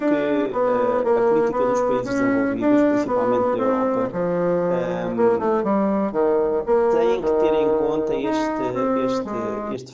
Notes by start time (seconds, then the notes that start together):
0.00 D4
0.53 B3
1.03 A#3
1.51 B3
2.04 C#4
2.60 D4
3.07 B3
3.57 C4
4.13 F3
5.16 A#3
5.38 A3
5.63 G3
6.12 D#3
6.65 A#3
7.21 D#3
8.22 D#4
8.73 C4
9.24 G#3